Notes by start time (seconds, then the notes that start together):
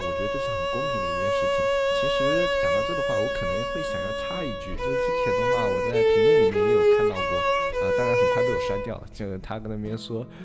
0.00 C#5
4.78 B4
5.92 A4
6.53 G#4
7.15 C#5
7.72 B4